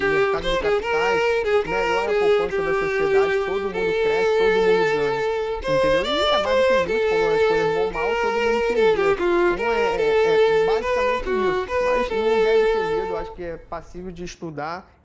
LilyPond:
\new Staff \with { instrumentName = "violin" } { \time 4/4 \tempo 4 = 144 g'4 c''8 gis'8 ais'4. gis'8 | ais'4 gis'4 g'2~ | g'4 a'2.~ | a'4. c''4 d''4 c''8~ |
c''8 a'2~ a'8 ais'4~ | ais'4 a'8 g'8 f'4 ais'4 | a'2 b'4 fis'4 | b'4 a'2. | }